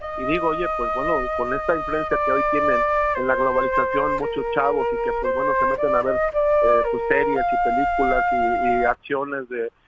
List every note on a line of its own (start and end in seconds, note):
0.00 2.10 D#5
2.10 3.14 D5
3.14 4.20 C5
4.21 5.23 A#4
5.23 5.76 C5
5.77 6.03 D5
6.04 6.31 D#5
6.33 6.84 D5
6.84 7.35 A#4
7.35 8.93 F5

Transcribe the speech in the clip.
y digo, oye, pues bueno, con esta influencia que hoy tienen en la globalización muchos chavos y que pues bueno, se meten a ver eh, pues series y películas y, acciones de